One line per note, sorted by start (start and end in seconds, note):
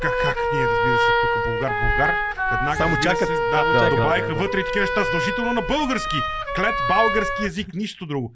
0.00 0.34 B4
0.35 1.66 A#4
1.66 2.35 G#4
2.36 2.71 F#4
2.75 3.07 G#4
3.07 4.44 A#4
4.44 5.77 B4
5.77 6.45 D#5
6.46 7.48 C#5